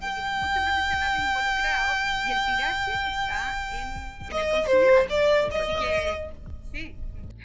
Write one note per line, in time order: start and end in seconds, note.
0.00 4.30 G5
4.31 4.67 D#5
4.67 5.07 C5
5.09 5.49 D5
5.51 6.31 D#5